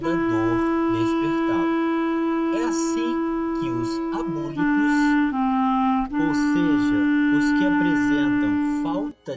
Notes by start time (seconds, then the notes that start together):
0.01 E4
4.55 D4
5.31 C4
6.10 D4